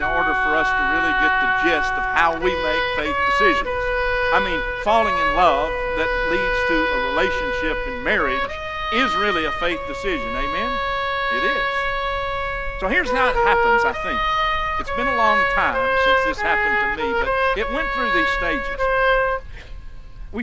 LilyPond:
\new Staff \with { instrumentName = "oboe" } { \time 4/4 \tempo 4 = 99 fis'1 | b'4 cis''4 b'2 | cis''4 b'2.~ | b'4. cis''8 dis''2 |
cis''1~ | cis''4. b'8 ais'4 dis''4~ | dis''8 cis''4. c''4 gis'4 | ais'8 c''8 cis''2 c''4 | }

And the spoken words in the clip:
order for us to really get the gist of how we make faith decisions. I mean, falling in love that leads to a relationship in marriage is really a faith decision. Amen? It is. So, here's how it happens, I think. It's been a long time since this happened to me, but it went through these stages. We